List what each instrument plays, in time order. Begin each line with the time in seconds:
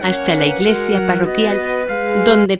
0.00 cello A#3, horn C#4, clarinet C#5, trumpet F#5
0.34 clarinet B4
0.62 cello G#3, horn F#4, clarinet A#4
0.92 cello F#3
1.25 cello B3, clarinet B4, trumpet D#5
1.88 cello G#3, horn G#4, trumpet F5